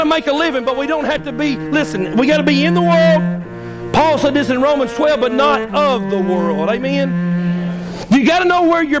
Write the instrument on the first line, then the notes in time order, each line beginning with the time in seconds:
cello
0.00 A#3
1.16 D#3
2.29 F3
3.43 A#2
4.55 A#3
5.12 A3
5.68 G3
6.81 F3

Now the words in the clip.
to make a living, but we don't have to be, listen, we got to be in the world. Paul said this in Romans 12, but not of the world. Amen? Amen. You got to know where your